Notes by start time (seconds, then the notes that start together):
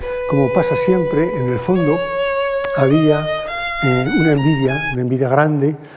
0.02 B4
1.75 C#5
2.90 D#5
3.47 F5
4.05 F#5
4.37 A#5
4.68 G#5